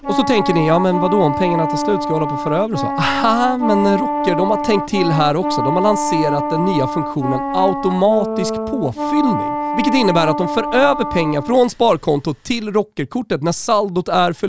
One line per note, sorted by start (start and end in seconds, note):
0.00 0.87 C#4
0.87 2.66 D4
2.67 3.56 C#4
3.56 4.88 D4
4.88 5.32 C#4
5.37 7.15 D4
7.15 8.01 C#4
8.01 8.91 A3
8.93 11.61 D4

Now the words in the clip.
Och så tänker ni, ja men vadå om pengarna tar slut, ska jag hålla på att föra över och så? Aha, men Rocker, de har tänkt till här också. De har lanserat den nya funktionen automatisk påfyllning. Vilket innebär att de för över pengar från sparkontot till Rockerkortet när saldot är för